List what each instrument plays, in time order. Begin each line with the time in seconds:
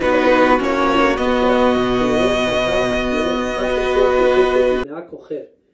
0.00 cello B3, viola D#4, violin F#4 B4
0.58 cello A#3, viola C#4, violin C#5
1.16 cello B3, viola B3, violin D#5
1.75 cello B2
2.94 cello B3
3.67 viola F#4, violin B4